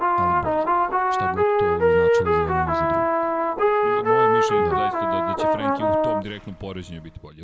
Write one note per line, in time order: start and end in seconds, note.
0.00 0.44 F4
0.44 0.66 D#4
0.66 0.88 F4
0.91 1.36 F#4
1.36 1.80 G#4
1.80 2.24 A#4
2.25 2.47 G#4
2.47 2.67 F#4
2.67 3.57 E4
3.59 4.04 G#4
4.05 4.49 A4
4.49 4.71 G#4
4.71 4.93 F#4
4.93 5.38 E4
5.38 5.59 D#4
5.59 5.79 C#4
5.79 6.24 D#4